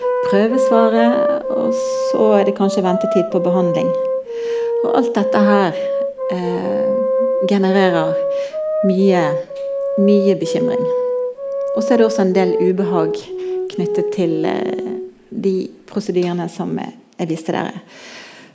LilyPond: \new Staff \with { instrumentName = "horn" } { \time 4/4 \tempo 4 = 127 b'4 c''4 d''4 c''4~ | c''4. d''8 e''4 c''4~ | c''4 ais'2 c''4 | cis''4 c''8 ais'8 c''2 |
cis''2 dis''4 c''4 | cis''2 b'2 | cis''2 a'4 gis'4 | fis'4 gis'4 fis'2 | }